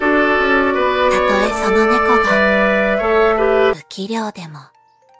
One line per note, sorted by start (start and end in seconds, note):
0.00 0.38 D4
0.00 1.50 F#4
0.00 0.74 A4
0.00 2.25 D5
0.38 0.76 C#4
0.74 1.48 B3
0.74 1.11 B4
1.11 1.49 C#5
1.48 2.23 A3
1.48 2.26 A4
1.48 2.97 D5
2.25 3.00 G3
2.25 3.01 B4
2.25 3.73 E5
2.97 3.73 A3
2.97 3.38 A4
2.97 3.35 C#5
3.37 3.73 G4
3.37 3.73 B4